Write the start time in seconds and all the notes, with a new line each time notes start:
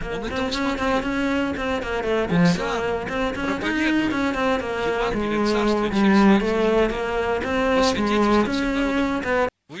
0.01 A#3
0.30 C4
0.53 C#4
0.78 C4
1.03 C#4
1.56 C4
1.82 A#3
2.03 A3
2.30 F3
2.56 A#3
3.08 C4
3.35 C#4
3.62 D#4
4.11 C#4
4.34 C4
4.59 A#3
5.14 G#3
5.91 G3
6.40 A3
6.90 A#3
7.44 C4
7.96 G#3
8.45 C#4
9.23 B3